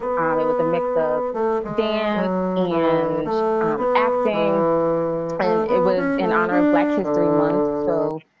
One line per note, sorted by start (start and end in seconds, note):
0.00 1.33 B3
1.33 1.60 A3
1.64 2.15 G#3
2.15 2.69 F#3
2.69 3.23 E3
3.24 3.76 A3
3.76 4.30 B3
4.32 5.40 E3
5.41 5.66 A3
5.66 5.93 B3
5.96 6.21 C#4
6.21 6.48 A3
6.49 7.02 D4
7.02 8.10 D3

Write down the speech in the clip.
Um, it was a mix of dance and um, acting, and it was in honor of Black History Month. So